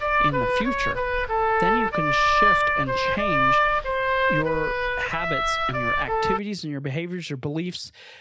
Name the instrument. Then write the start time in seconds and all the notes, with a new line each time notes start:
oboe
0.00 D5
0.32 B4
0.64 C#5
0.95 B4
1.28 A4
1.91 D5
2.86 C5
3.17 D5
3.84 C5
4.44 B4
5.10 E5
5.73 D5
6.07 A4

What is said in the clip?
in the future, then you can shift and change your habits and your activities and your behaviors, your beliefs